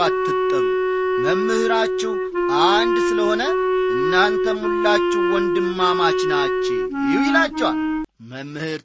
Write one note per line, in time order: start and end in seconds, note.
0.00 2.31 F#4
2.31 3.41 F4
3.41 4.57 F#4
4.59 5.75 F4
5.75 6.89 F#4
6.89 7.46 C#4
7.50 8.05 D#4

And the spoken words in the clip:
አትጠሩ። መምህራችሁ አንድ ስለሆነ እናንተም ሁላችሁ ወንድማማች ናችሁ ይላቸዋል። መምህር